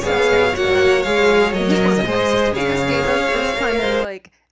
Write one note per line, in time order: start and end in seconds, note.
0.00 0.53 B3
0.00 0.52 G#4
0.00 2.02 C#5
0.00 0.56 F5
0.52 1.05 A#3
0.52 1.03 F#4
0.52 1.02 F#5
1.02 1.52 G#3
1.02 1.54 G#4
1.02 1.52 F5
1.52 2.03 F#3
1.52 2.04 A#4
1.52 2.54 D#5
2.05 2.52 G#3
2.05 3.56 G#4
2.05 2.53 C5
2.52 3.03 C#3
2.52 3.79 C#5
2.52 4.05 F5
3.07 3.31 C#4
3.31 3.56 C4
3.56 3.82 A#3
3.56 4.05 A#4
3.80 4.05 G#3
3.80 4.05 C5